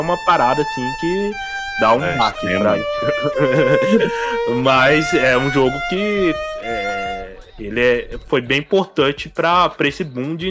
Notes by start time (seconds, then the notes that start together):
0.00 A5
1.31 G5
1.99 F5
2.34 D#5
2.67 D5
3.33 C5
3.97 A#4
4.65 F5
5.30 F#5
5.65 F5
5.96 D#5
6.62 F5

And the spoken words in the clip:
uma parada assim que dá um É, baque. Mas é um jogo que é, ele é- foi bem importante pra esse boom de